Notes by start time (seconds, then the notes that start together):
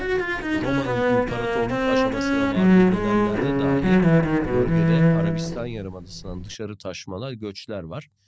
0.00 F#4
0.19 F4
0.41 D#4
0.64 C#4
0.85 B3
1.28 A#3
1.69 C4
2.12 C#4
2.55 F#3
2.92 G#3
3.41 C#3
3.83 F#3
4.03 E3
4.23 D#3
4.45 B2
4.66 E3